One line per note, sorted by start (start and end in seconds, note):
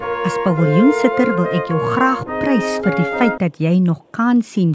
0.00 0.55 A#3
0.00 2.26 F4
0.00 0.57 A#4
0.00 0.54 C#5
0.56 1.68 A3
0.56 0.84 C5
0.56 1.41 F5
0.84 1.10 A#4
1.10 1.67 C5
1.43 1.67 D#5
1.67 2.24 A#3
1.67 2.25 A#4
1.67 2.24 C#5
2.26 2.83 C4
2.26 2.83 D#4
2.26 3.38 G#4
2.26 2.82 D#5
2.82 3.11 C#4
2.82 3.12 C#4
2.82 3.38 F5
3.11 3.38 C4
3.11 3.38 D#4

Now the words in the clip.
as paviljoensitter wil ek jou graag prys vir die feit dat jy nog kan sien